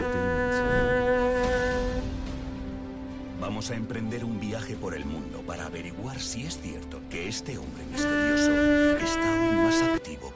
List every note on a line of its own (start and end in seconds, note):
0.00 1.99 B3
1.99 7.97 C4
7.97 8.97 D4
8.98 9.98 E4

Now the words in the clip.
Vamos a emprender un viaje por el mundo para averiguar si es cierto que este hombre misterioso está hoy más activo